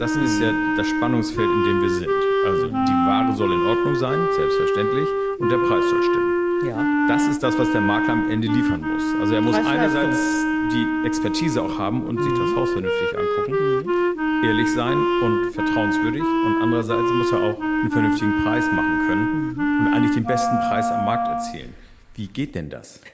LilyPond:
\new Staff \with { instrumentName = "clarinet" } { \time 4/4 \tempo 4 = 89 dis'2 f'4 g'4 | c'4 f'4 g'2 | f'2 d'4 dis'4~ | dis'8 d'8 dis'2.~ |
dis'2 f'4 ais'8 gis'8 | g'8 f'8 dis'4 f'4 dis'4 | e'4 f'4 dis'8 d'8 dis'4~ | dis'4 d'4 ais2 | }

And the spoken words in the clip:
Das ist ja das Spannungsfeld, in dem wir sind. Also die Ware soll in Ordnung sein, selbstverständlich, und der Preis soll stimmen. Ja. Das ist das, was der Makler am Ende liefern muss. Also er muss einerseits die Expertise auch haben und sich das Haus vernünftig angucken, ehrlich sein und vertrauenswürdig und andererseits muss er auch einen vernünftigen Preis machen können und eigentlich den besten Preis am Markt erzielen. Wie geht denn das?